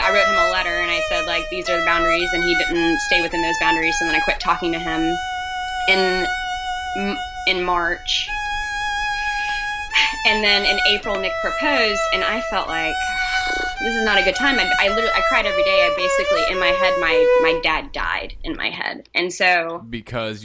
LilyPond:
\new Staff \with { instrumentName = "violin" } { \time 4/4 \tempo 4 = 109 e''4 dis''2 e''4 | fis''4 gis''4 a''4 gis''4 | fis''1~ | fis''2. gis''4~ |
gis''2 a''4 fis''4 | e''2. fis''4~ | fis''4 g''4 fis''4 e''4 | d''4 cis''8 d''16 e''16 cis''4 b'4 | }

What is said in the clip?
I wrote him a letter and I said like these are the boundaries, and he didn't stay within those boundaries. And then I quit talking to him in in March, and then in April Nick proposed, and I felt like this is not a good time. I, I literally I cried every day. I basically in my head my my dad died in my head, and so Because